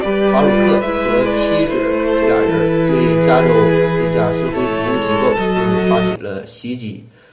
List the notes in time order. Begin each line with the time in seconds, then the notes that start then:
0.00 G3 G4 B4 D5
0.42 F4
0.81 G#3 E4 E5
1.24 D5
1.67 A3 C5
2.05 A4
2.48 E3 B4
2.87 G#4
4.51 A3 A4 C#5
4.95 G#3
5.36 F#3 F#4 D#5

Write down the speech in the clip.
法鲁克和妻子这俩人对加州一家社会服务机构就发起了袭击。